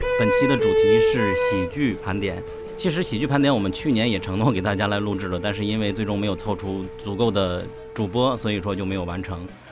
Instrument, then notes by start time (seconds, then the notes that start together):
violin
0.01 B4
0.59 A4
1.15 B4
1.70 A4